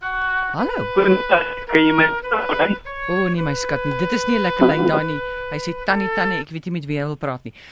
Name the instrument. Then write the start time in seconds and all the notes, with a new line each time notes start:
oboe
0.01 F#4
0.58 B4
1.67 A#4
2.22 B4
2.85 C#5
3.36 B4
5.88 A4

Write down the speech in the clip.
Hallo. Kan jy my hoor? O oh, nee my skat nie. Dit is nie 'n lekker lyn daar nie. Hy sê tannie tannie, ek weet nie met wie hy wil praat nie.